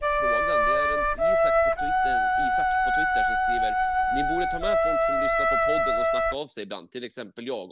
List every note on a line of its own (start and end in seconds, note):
0.01 1.16 D5
1.17 1.75 E5
1.76 4.60 F#5
4.60 6.33 E5